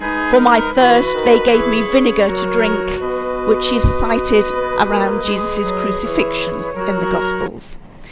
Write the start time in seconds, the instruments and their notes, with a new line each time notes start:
0.00 bassoon G#3, clarinet D#4, oboe G#4, flute B4
0.36 oboe A#4
0.73 bassoon E3, clarinet F#4, oboe B4
1.12 bassoon D#3
1.49 bassoon E3, clarinet G#4, flute C#5
1.87 bassoon C#3
2.23 bassoon F#3, clarinet F#4, oboe A#4
2.98 bassoon B2, oboe B4, flute D#5
4.53 bassoon B3
4.88 bassoon A#3
5.23 bassoon G#3, clarinet G#4
5.63 bassoon F#3
6.01 bassoon E3, flute C#5
6.74 bassoon F#3, clarinet F#4, oboe A#4